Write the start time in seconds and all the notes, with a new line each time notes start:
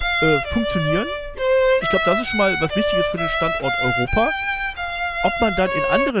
0.00 F5
0.44 D5
1.37 C5
1.81 E5
2.23 F#5
2.69 D5
3.17 E5
3.62 F5
4.06 G5
4.76 F5
5.65 C#5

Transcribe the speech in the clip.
äh, funktionieren. Ich glaube, das ist schon mal was Wichtiges für den Standort Europa. Ob man dann in andere